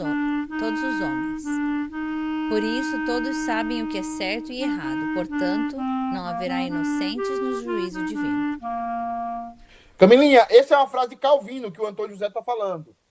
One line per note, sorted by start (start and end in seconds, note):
0.00 0.47 D4
0.47 1.41 D#4
1.41 1.89 D4
1.89 4.53 D#4
4.58 4.78 D4
4.78 5.26 D#4
5.28 5.73 D4
5.73 6.21 C4
6.22 6.45 A#3
6.45 6.67 C4
6.67 7.15 D4
7.15 7.63 G4
7.65 7.89 F4
7.90 8.11 D#4
8.11 8.59 D4
8.59 9.55 A#3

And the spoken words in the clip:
os, todos os homens. Por isso, todos sabem o que é certo e errado. Portanto, não haverá inocentes no juízo divino. Camilinha, essa é uma frase de Calvino que o Antônio José está falando.